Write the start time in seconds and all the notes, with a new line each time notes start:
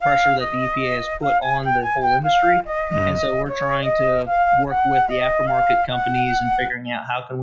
0.00 F5
0.39 D#5
1.21 F5
1.41 G#5
1.64 G5
1.82 G#5
2.02 G5
2.23 F5
2.65 D#5
3.47 C#5
3.82 D#5
4.26 F5
4.68 F#5
5.08 D#5
5.46 F5
5.89 F#5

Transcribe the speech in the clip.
pressure that the EPA has put on the whole industry. Mm-hmm. And so we're trying to work with the aftermarket companies and figuring out how can